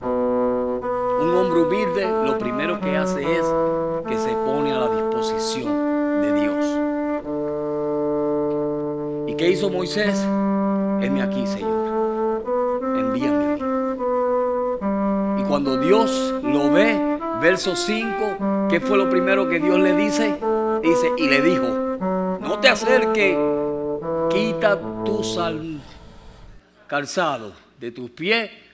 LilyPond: \new Staff \with { instrumentName = "bassoon" } { \time 4/4 \tempo 4 = 75 b,4 b4. a8 gis8 fis8 | e4 a2 d'4~ | d'4 d2.~ | d8 g2 a4 b8 |
c'8 d'8 c'8 b4 g4 c'8~ | c'8 d'4 e'8 f'8 g'8 g8 c'8~ | c'8 d'4 a8 b8 c'4 fis8 | gis8 a8 d4 e4 a,4 | }